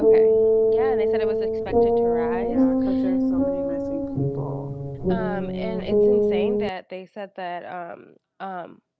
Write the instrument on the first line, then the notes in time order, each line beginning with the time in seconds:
tuba
0.00 A3
1.72 A#3
2.54 C4
3.37 C#4
4.16 C#3
5.04 F#3
5.87 G#3